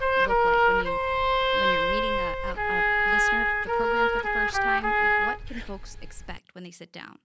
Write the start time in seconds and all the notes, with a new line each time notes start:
0.00 C5
0.28 A#4
0.84 C5
2.56 G#4
3.67 A#4
4.23 G#4
4.52 G4
4.82 G#4